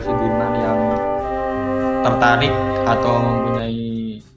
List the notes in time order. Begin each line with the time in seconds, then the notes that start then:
0.00 B3 D4 G4 D5
1.21 C4 D#5
2.40 G4 C5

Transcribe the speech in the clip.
Sudirman yang tertarik atau mempunyai